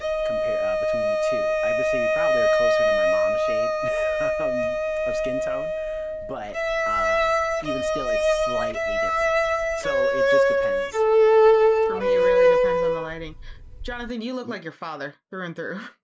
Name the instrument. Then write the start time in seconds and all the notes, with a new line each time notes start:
violin
0.00 D#5
6.53 E5
7.64 D#5
8.74 E5
9.83 C#5
10.91 A4
12.00 B4